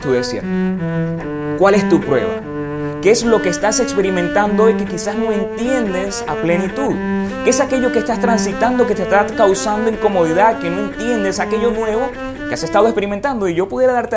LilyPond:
\new Staff \with { instrumentName = "cello" } { \time 4/4 \tempo 4 = 148 b4 fis4 e4 d4 | g4 a4 d2 | d'4 cis'4 d'4 g4 | a2 d'8 c'8 ais8 a8 |
g8 a8 g4 c'4 d'4 | g4 c'8 b8 a4 d'8 c'8 | b8 a8 b4 cis'4 d'4 | gis4 a8 b8 c'8 d'8 e'4 | }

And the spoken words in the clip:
tu desierto? ¿Cuál es tu prueba? ¿Qué es lo que estás experimentando hoy que quizás no entiendes a plenitud? ¿Qué es aquello que estás transitando que te está causando incomodidad, que no entiendes, aquello nuevo que has estado experimentando? Y yo pudiera darte